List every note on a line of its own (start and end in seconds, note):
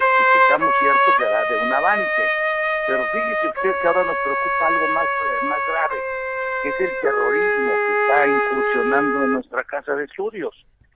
0.00 0.57 C5
0.59 1.18 C#5
1.18 3.53 D#5
3.55 5.89 C#5
5.89 7.04 C5
7.04 9.39 G#4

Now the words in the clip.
y que estamos ciertos será de un avance. Pero fíjese usted que ahora nos preocupa algo más, eh, más grave, que es el terrorismo que está incursionando en nuestra casa de estudios